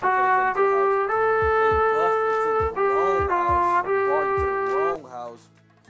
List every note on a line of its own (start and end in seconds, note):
0.02 0.55 F#4
0.55 1.08 G4
1.08 2.73 A4
2.75 3.29 G4
3.29 3.84 F4
3.84 4.94 G4